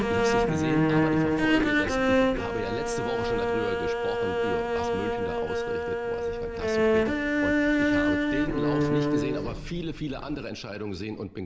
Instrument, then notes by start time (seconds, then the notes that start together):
cello
0.00 A#3
0.47 D#3
1.38 D#4
1.63 D4
1.88 C4
2.37 A#3
6.61 A3
7.06 D4
8.50 D3